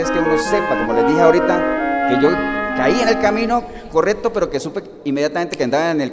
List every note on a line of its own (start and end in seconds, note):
0.00 0.22 C4
0.00 0.44 D#4
0.00 0.23 D#5
0.00 0.89 G#5
0.22 0.44 A#3
0.22 0.43 C#5
0.43 0.89 G#3
0.43 0.66 F4
0.43 0.87 C5
0.66 0.88 D#4
0.87 1.34 A#3
0.87 1.34 C#4
0.87 1.54 A#4
0.87 1.11 F#5
1.15 1.34 F5
1.34 1.77 C4
1.34 1.97 D#4
1.34 1.77 D#5
1.57 3.57 G#4
1.77 2.21 C#4
1.77 2.21 F5
1.97 2.64 C#4
2.21 3.54 G#3
2.21 3.55 D#5
2.66 3.55 C4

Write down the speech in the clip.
es que uno sepa, como les dije ahorita, que yo caí en el camino correcto, pero que supe inmediatamente que andaba en el